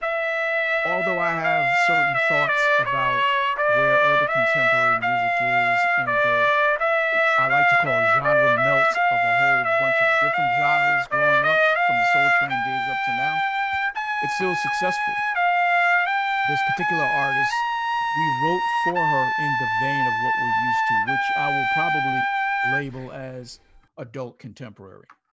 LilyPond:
\new Staff \with { instrumentName = "trumpet" } { \time 4/4 \tempo 4 = 84 e''2 f''4 e''8 d''8 | cis''4 d''4 e''4 f''4~ | f''8 d''4 e''4 f''8 e''8 d''8 | e''8 f''4 e''4 f''4 d''8 |
dis''8 f''4 g''2 gis''8~ | gis''4. f''4 g''4 gis''8~ | gis''8 ais''2 a''4.~ | a''4. g''2~ g''8 | }